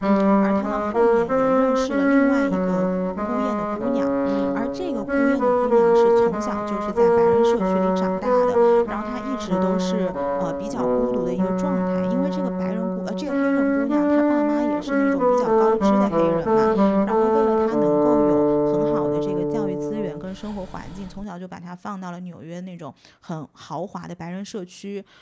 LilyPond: \new Staff \with { instrumentName = "bassoon" } { \time 4/4 \tempo 4 = 95 g4 gis8 ais8 c'4 cis'4 | fis4 gis4 cis2 | cis'8 b8 ais4 gis4 ais4 | fis4 b8 ais8 gis4 fis4 |
cis4 b,4 fis2~ | fis4 cis'4 d'4. cis'8 | b8 a8 g8 e8 a8 g8 a4 | d1 | }